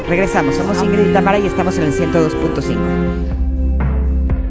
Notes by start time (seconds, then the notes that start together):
0.00 C#3 C#4 F4 A#4
0.35 D#3
0.66 F3 C4 G#4
1.30 A#2 C#4 G4
1.96 C3 C4 E4
2.28 A#3
2.60 F3 G#3 C4 F4